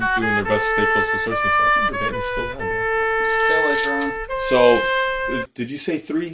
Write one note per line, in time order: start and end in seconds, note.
0.00 0.20 F#4
0.20 0.42 G#4
0.44 1.30 A4
1.30 1.91 D5
1.91 2.11 C#5
2.11 2.54 B4
2.59 4.28 A4
4.28 5.45 C5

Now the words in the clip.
doing their best to stay close to the source material. I think your vein is still on, bro. Taillights are on. So, th- did you say three?